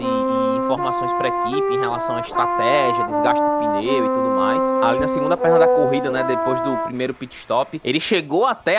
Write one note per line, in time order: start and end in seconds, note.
0.00 0.76 C4
0.76 1.51 F4
1.51 1.90 G4
1.90 2.29 E4
2.34 3.08 F4
3.08 3.84 D4
3.84 5.37 C4
5.37 6.14 B3
6.15 6.92 E4